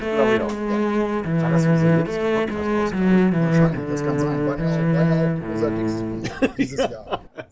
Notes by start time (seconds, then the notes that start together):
0.00 A3
0.41 G#3
1.25 E3
2.06 A3
2.50 G#3
2.92 F#3
3.32 E3
3.75 D3
4.57 E3
5.41 A2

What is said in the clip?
Glaube ich auch. Ja. War das unsere längste Podcast-Ausgabe? Wahrscheinlich, das kann sein. War ja auch, war ja auch unser dickstes Buch dieses Jahr.